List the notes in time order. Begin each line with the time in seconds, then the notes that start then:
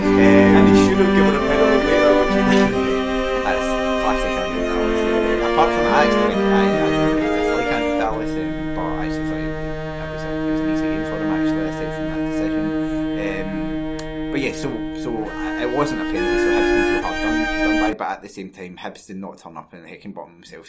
0.00 G2 B3 D4 G4
0.92 G3 G4 D5
1.35 A3 C4
1.82 B3 D4
2.26 G3 B3
2.70 C4 D#5
4.52 A3 F4
5.38 A#3 D5
5.87 G#3
6.30 G3 G4 D#5
6.72 D#3 D#4
7.19 A#3 G#4 F5
7.62 D4 A#4
8.09 D#3 D#4 G5
15.26 D#4
16.14 D4 F4 G#5
17.01 D#4 G5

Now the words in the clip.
Um, and he should have given a penalty later, which he didn't. yeah, that's classic Andrew Dallas. Uh, apart from, I actually think I, I, I really dislike Andrew Dallas, um, but I actually thought it, it, it was a, it was an easy game for him actually, aside from that decision. Um, but yeah, so so uh, it wasn't a penalty, so Hibs can feel hard done done by, but at the same time, Hibs did not turn up, and Heckingbottom himself